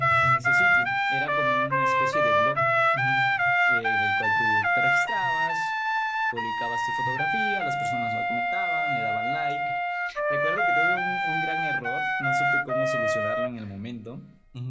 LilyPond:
\new Staff \with { instrumentName = "trumpet" } { \time 4/4 \tempo 4 = 142 e''4 f''4 g''4 d''4 | c''4 d''4 e''4 g''4 | f''4 g''4 a''4 f''4 | ais''4 a''2 ais''4~ |
ais''4 g''4 f''2~ | f''1 | d''4 f''4 g''2 | fis''4 f''4 dis''2 | }